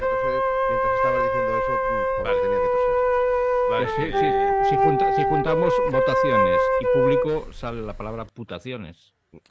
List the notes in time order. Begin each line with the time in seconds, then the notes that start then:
0.00 C5
2.25 B4
3.83 A4
4.11 G4
5.45 B4
5.92 C5
6.82 B4